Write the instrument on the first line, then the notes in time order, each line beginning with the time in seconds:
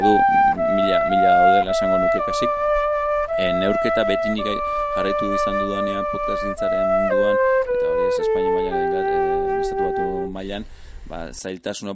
flute
0.00 G5
0.57 E5
1.09 F5
1.67 E5
2.18 D5
3.27 E5
4.37 D5
6.57 E5
7.09 C5
7.65 B4
8.18 A4
8.70 G4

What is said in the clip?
du, mila, mila daudela esango nuke kasik. E, neurketa beti nik ai- jarraitu izan dudanean podcast gintzaren munduan, eta hori ez Espainia mailan edo Inglat- e, estatu batu mailan, ba, zailtasuna